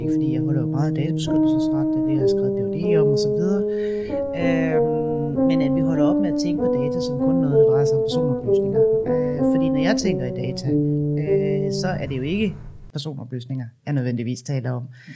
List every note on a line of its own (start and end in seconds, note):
0.00 1.25 D#3
1.26 2.18 D#4
2.18 2.81 G3
2.82 4.07 G#3
4.09 4.40 C#4
4.40 4.70 C4
4.70 5.33 A#3
5.35 5.94 C4
5.94 6.57 D4
6.58 7.19 B3
7.19 7.50 C4
7.51 8.11 A3
8.11 8.42 B3
8.46 8.72 G3
8.72 9.04 A3
9.06 9.37 B3
9.38 10.00 C4
10.03 10.65 F#3
10.65 11.25 D3
11.25 11.88 G3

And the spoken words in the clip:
ikke fordi, jeg holder jo meget af databeskyttelsesret, det er det, jeg har skrevet PhD om osv., øh, men at vi holder op med at tænke på data som kun noget, der drejer sig om personoplysninger. Øh, fordi når jeg tænker i data, øh, så er det jo ikke personoplysninger, jeg nødvendigvis taler om.